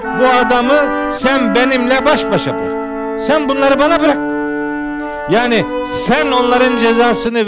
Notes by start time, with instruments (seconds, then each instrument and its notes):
0.00 bassoon A3, clarinet C4, oboe F#4, flute A4
0.60 bassoon B3, clarinet D4, oboe G4, flute D5
1.18 clarinet C#4, bassoon C#4, oboe E4, flute E5
1.75 bassoon A3, oboe A4
3.50 bassoon D3, clarinet D4, flute F#5
4.97 bassoon D4
5.53 bassoon B3, oboe B4
6.13 bassoon A#3, clarinet C#4, oboe C#5